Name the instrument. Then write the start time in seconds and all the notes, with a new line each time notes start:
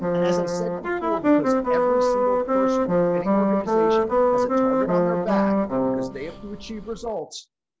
bassoon
0.00 F3
0.83 F4
1.00 E4
1.23 D4
1.42 C4
1.63 B3
2.47 C4
2.87 F3
3.24 G3
3.65 A3
4.08 B3
4.47 C4
4.86 F3
5.26 G3
5.68 C3